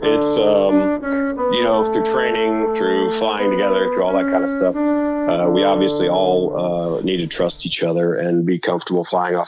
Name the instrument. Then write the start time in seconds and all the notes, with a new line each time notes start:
bassoon
0.00 D3
0.66 D4
1.01 C#4
1.36 B3
1.69 A3
3.36 B3
4.05 C#4
4.73 D4
5.38 D3